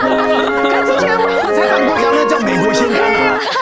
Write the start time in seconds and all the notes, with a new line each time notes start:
0.00 C4 D#4 G#4 D#5
0.47 C#4 F5
0.96 F#3 A#4 F#5
1.21 F5
1.41 G#3 G#4 C5 D#5
1.68 F#4
1.93 A#3 F4 A#4 C#5
2.41 C4 D#4 G#4 D#5
2.89 C#4 F5
3.16 C4 D#4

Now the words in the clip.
可之前我才韩国讲那叫美国仙丹啊。